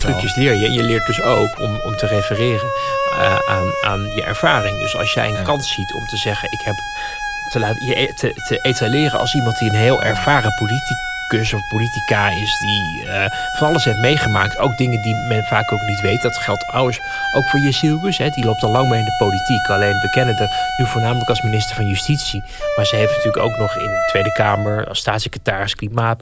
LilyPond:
\new Staff \with { instrumentName = "violin" } { \time 4/4 \tempo 4 = 77 fis''4 e''4 dis''4 cis''4~ | cis''4 dis''2 gis''4~ | gis''2~ gis''8. fis''4~ fis''16~ | fis''2~ fis''8. gis''4~ gis''16~ |
gis''8. fis''2 f''4~ f''16~ | f''4.~ f''16 g''4 fis''4~ fis''16~ | fis''1~ | fis''4 d''4 e''2 | }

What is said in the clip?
trucjes leer je. En je leert dus ook om, om te refereren. Uh, aan, aan je ervaring. Dus als jij een kans ziet om te zeggen, ik heb te laten je e-, te, te etaleren als iemand die een heel ervaren politicus of politica is die uh, van alles heeft meegemaakt. Ook dingen die men vaak ook niet weet. Dat geldt trouwens ook voor Jezilgus. Die loopt al lang mee in de politiek. Alleen we kennen er nu voornamelijk als minister van Justitie. Maar ze heeft natuurlijk ook nog in de Tweede Kamer als staatssecretaris Klimaat.